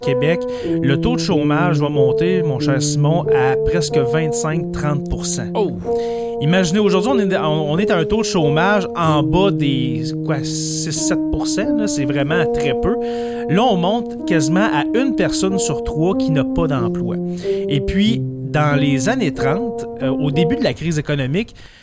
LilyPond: \new Staff \with { instrumentName = "tuba" } { \time 4/4 \tempo 4 = 93 b4 e4 d4 a4 | d4 a4 ais4 f4~ | f4 ais4. gis8 g4 | gis4 ais4 dis2~ |
dis4 dis'4 d'4 ais4~ | ais2 dis'2 | ais4 c'4 f4 g4 | c4 c'4 ais4 c'8 ais8 | }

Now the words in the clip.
Québec, le taux de chômage va monter, mon cher Simon, à presque 25-30% Oh! Imaginez, aujourd'hui, on est, on est à un taux de chômage en bas des quoi 6-7 là, C'est vraiment très peu. Là, on monte quasiment à une personne sur trois qui n'a pas d'emploi. Et puis, dans les années 30, euh, au début de la crise économique,